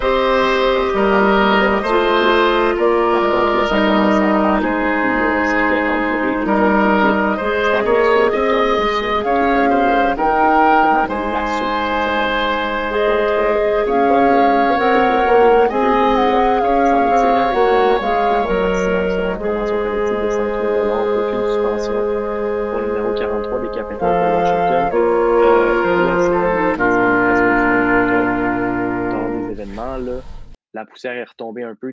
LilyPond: <<
  \new Staff \with { instrumentName = "flute" } { \time 4/4 \tempo 4 = 65 dis''2. d''4 | dis''4 c''2 dis''4~ | dis''2 f''4 g''4 | gis''2 dis''4 f''4 |
fis''4 gis''8 fis''8 f''4 fis''8 f''8 | dis''1~ | dis''2 f''4 cis''4 | c''4 ais'2. | }
  \new Staff \with { instrumentName = "oboe" } { \time 4/4 c''4 ais'4 c''4 ais'4~ | ais'4 gis'2 ais'4 | c''8 cis''8 dis''4 cis''8 c''8 ais'4 | c''2. cis''4~ |
cis''4 dis''4 cis''2~ | cis''4 c''2.~ | c''2.~ c''8 ais'8~ | ais'8 a'8 f'2. | }
  \new Staff \with { instrumentName = "clarinet" } { \time 4/4 g'2 f'2 | dis'1 | gis'2. dis'4~ | dis'2 gis'2 |
ais'4 gis'2 fis'8 gis'8 | ais'4 gis'2.~ | gis'2 a'4 f'4~ | f'8. dis'16 d'2. | }
  \new Staff \with { instrumentName = "bassoon" } { \time 4/4 c'4 g4 a4 ais8 gis8 | g4 gis2 g4 | gis8 ais8 c'8 gis8 cis'4 dis'4 | gis2. cis'4 |
c'8 ais8 c'4 cis'8 c'8 ais8 gis8 | fis4 gis2.~ | gis2 f4 ais4 | f4 ais,2. | }
>>